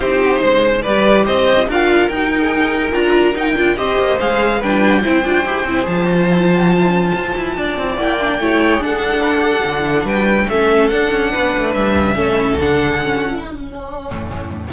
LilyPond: <<
  \new Staff \with { instrumentName = "violin" } { \time 4/4 \tempo 4 = 143 c''2 d''4 dis''4 | f''4 g''2 ais''4 | g''4 dis''4 f''4 g''4~ | g''2 a''2~ |
a''2. g''4~ | g''4 fis''2. | g''4 e''4 fis''2 | e''2 fis''2 | }
  \new Staff \with { instrumentName = "violin" } { \time 4/4 g'4 c''4 b'4 c''4 | ais'1~ | ais'4 c''2 b'4 | c''1~ |
c''2 d''2 | cis''4 a'2. | b'4 a'2 b'4~ | b'4 a'2. | }
  \new Staff \with { instrumentName = "viola" } { \time 4/4 dis'2 g'2 | f'4 dis'2 f'4 | dis'8 f'8 g'4 gis'4 d'4 | e'8 f'8 g'8 e'8 f'2~ |
f'2. e'8 d'8 | e'4 d'2.~ | d'4 cis'4 d'2~ | d'4 cis'4 d'4 cis'4 | }
  \new Staff \with { instrumentName = "cello" } { \time 4/4 c'4 gis4 g4 c'4 | d'4 dis'2 d'4 | dis'8 d'8 c'8 ais8 gis4 g4 | c'8 d'8 e'8 c'8 f2~ |
f4 f'8 e'8 d'8 c'8 ais4 | a4 d'2 d4 | g4 a4 d'8 cis'8 b8 a8 | g4 a4 d2 | }
>>